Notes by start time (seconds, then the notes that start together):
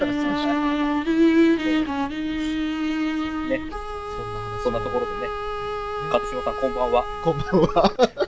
0.00 D4
1.05 E4
1.57 D#4
1.85 C#4
2.09 D#4
3.70 G#4